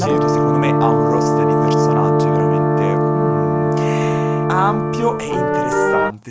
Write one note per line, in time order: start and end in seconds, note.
0.00 5.29 D3
0.00 5.31 A3
0.00 5.26 F4
0.00 5.68 D5
5.26 5.66 A4
5.32 5.71 F#3
5.32 5.91 D4
5.68 6.10 G3
5.68 6.08 G4
5.68 6.10 A#4
5.91 6.10 D#4